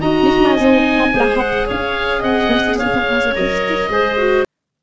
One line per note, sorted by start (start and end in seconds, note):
0.00 0.57 D#4
0.00 0.57 F#4
0.00 1.11 D#5
0.00 0.56 A#5
0.56 1.13 C4
0.56 1.13 D#4
0.56 1.38 G#5
1.13 1.69 G#3
1.13 3.34 G#4
1.13 1.66 C5
1.38 1.66 F#5
1.66 2.22 C#4
1.66 2.20 C#5
1.66 2.23 F5
2.20 2.78 C4
2.20 2.75 D#5
2.20 2.78 F#5
2.78 3.35 C#4
2.78 3.89 C#5
2.78 3.34 F5
3.34 3.89 F#3
3.34 3.90 A#4
3.34 4.45 D#5
3.89 4.44 G#3
3.89 4.18 G#4
3.89 4.45 C5
4.18 4.45 F#4